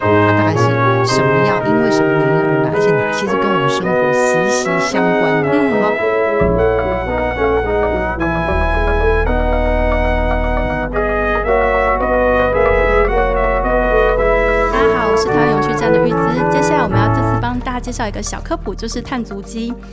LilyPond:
<<
  \new Staff \with { instrumentName = "trumpet" } { \time 4/4 \tempo 4 = 110 c''4 cis''4 c''4 ais'4~ | ais'4 b'4 cis''4 dis''4~ | dis''8 e''8 fis''4 e''2 | fis''2. gis''4~ |
gis''4 fis''2. | dis''4 e''4 dis''4 e''4 | fis''8 e''8 dis''4 e''4 cis''4 | d''8 cis''8 b'8 a'8 b'4 a'4 | }
  \new Staff \with { instrumentName = "horn" } { \time 4/4 gis'4. g'8 gis'4 g'4~ | g'4 gis'4 fis'2~ | fis'4 gis'2 cis''4~ | cis''4 b'2.~ |
b'1~ | b'4 cis''4 b'2 | cis''4 b'2 a'4~ | a'2 gis'4 e'4 | }
  \new Staff \with { instrumentName = "trombone" } { \time 4/4 dis'4 cis'4 dis'2~ | dis'2 cis'4 b4~ | b8 cis'8 dis'4 cis'8 dis'8 e'4~ | e'4 dis'8 cis'8 dis'4 e'4~ |
e'4 dis'2. | gis'4 fis'2 gis'4 | fis'2 e'2 | fis'4 b8 cis'8 d'4 cis'4 | }
  \new Staff \with { instrumentName = "tuba" } { \time 4/4 gis,4 ais,4 c8 cis8 dis4~ | dis4 gis4 ais4 b4~ | b4 c'4 cis'8 b8 a8 gis8 | a8 fis8 b8 a8 gis8 fis8 e8 fis8 |
gis8 a8 b2.~ | b4 ais4 b4 ais8 gis8 | ais4 b8 a8 gis4 a4 | d4 e2 a,4 | }
>>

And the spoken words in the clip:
它大概是什么样，因为什么原因而来，而且哪些是跟我们生活息息相关的，好不好？好，我是台湾永续站的玉姿。接下来我们要这次帮大家介绍一个小科普，就是碳足迹。